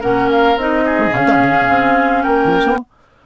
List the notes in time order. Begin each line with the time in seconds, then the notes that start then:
0.00 A#3 C#4 A#4 F#5
0.30 F5
0.56 C4 D#4 D#5
0.85 G#4
1.11 C#4 F5
1.68 C4
2.23 A#3 A#4 G5